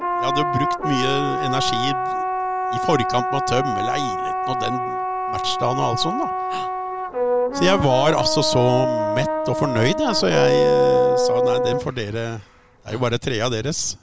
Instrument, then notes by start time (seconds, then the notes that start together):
trombone
0.00 F4
0.81 F#4
7.12 B3
7.50 C#4
7.88 D#4
10.26 B3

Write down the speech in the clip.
Jeg hadde brukt mye energi i forkant med å tømme leiligheten og den matchdagen og alt sånt, da. Så jeg var altså så mett og fornøyd, jeg, så jeg uh, sa nei, den får dere Det er jo bare tre av deres.